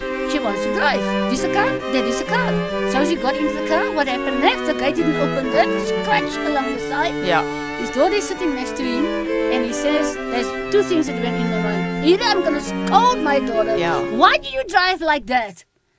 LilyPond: <<
  \new Staff \with { instrumentName = "violin" } { \time 4/4 \tempo 4 = 133 c''2 d''4 c''4 | dis''4 d''2 c''4~ | c''4 cis''4 dis''4 e''4 | cis''4 d''4 e''4 fis''4~ |
fis''2.~ fis''8 e''8 | d''8 c''4 d''4 e''4.~ | e''8 f''2~ f''8 cis''4 | dis''2 cis''2 | }
  \new Staff \with { instrumentName = "violin" } { \time 4/4 g'4 c''4 b'4 g'4 | c''2 b'4 c''4 | gis'4 fis'2 gis'4 | e'4 a'8 fis'8 g'8 a'4.~ |
a'2~ a'8 b'4.~ | b'8 a'4 g'2~ g'8~ | g'8 a'2~ a'8 f'4 | ais'4 gis'2. | }
  \new Staff \with { instrumentName = "viola" } { \time 4/4 dis'2 g'4 dis'4 | g'4 gis'4 g'8 f'8 dis'4~ | dis'4 cis'4 b2 | a4. d'4 cis'8 d'4~ |
d'2.~ d'8 e'8~ | e'4. d'4 c'4.~ | c'2. cis'4~ | cis'4 c'4 f'2 | }
  \new Staff \with { instrumentName = "cello" } { \time 4/4 c'4 gis4 g4 c4 | c'4 f4 g4 gis4~ | gis4 ais4 b8 b,8 e4 | a8 g8 fis8 e16 d16 a4 d4~ |
d4. d'8 cis'8 b8 a8 gis8~ | gis8 a4 b4 c'4 c8~ | c8 f2~ f8 ais8 gis8 | fis4 gis4 cis2 | }
>>